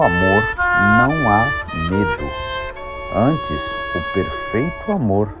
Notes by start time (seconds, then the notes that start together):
0.01 A4
0.56 F4
1.09 D5
1.67 D#5
1.91 A#4
2.17 C5
2.75 C#5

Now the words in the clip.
amor não há medo. Antes, o perfeito amor